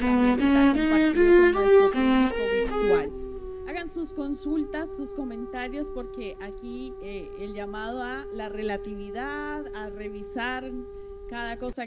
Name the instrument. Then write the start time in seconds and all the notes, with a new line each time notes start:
viola
0.00 B3
0.40 C#4
0.75 D#4
1.15 F4
1.53 G4
1.93 C4
2.30 A#4
2.70 G#4
3.05 G4